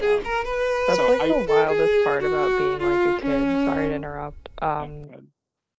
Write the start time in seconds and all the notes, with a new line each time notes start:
0.00 G#4
0.24 A#4
0.44 B4
1.46 A4
1.68 G#4
2.20 F#4
2.79 F4
3.22 C#4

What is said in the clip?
out. That's so like I- the wildest part about being like a kid. Sorry to interrupt. Um,